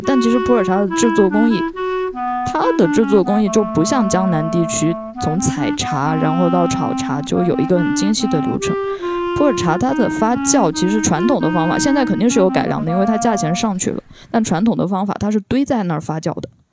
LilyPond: \new Staff \with { instrumentName = "clarinet" } { \time 4/4 \tempo 4 = 140 fis'2 e'4 d'8 e'8 | fis'4 b4 e'8 d'8 cis'8 b8 | a1 | b8 c'8 d'8 b8 c'2~ |
c'4 ais8 c'8 d'4 c'4 | g'4 f'2 dis'4 | cis'4 dis'4 f'8 dis'4.~ | dis'8 cis'8 c'8 ais16 gis16 ais2 | }